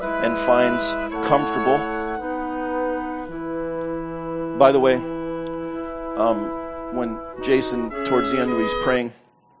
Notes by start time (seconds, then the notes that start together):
0.00 G#3 E4 B4 E5
1.10 A3 C#5 F#5
2.17 B3 D#4 B4
3.27 E3 E4 G#5
5.72 E4
7.32 D#4 F#4
7.90 C#4 G#4 E5
8.44 B3 D#5